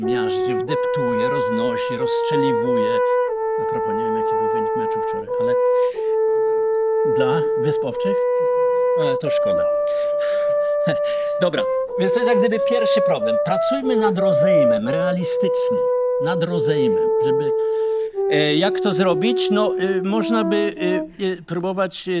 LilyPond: \new Staff \with { instrumentName = "horn" } { \time 4/4 \tempo 4 = 91 fis'4 b'2 ais'4 | b'4 a'2. | b'4 a'2. | b'2 d''2~ |
d''4. c''8 b'4 cis''4 | d''8 e''8 a'8 d''4 cis''8 b'4~ | b'4 a'2~ a'8 g'8 | fis'2~ fis'8 e'4 dis'8 | }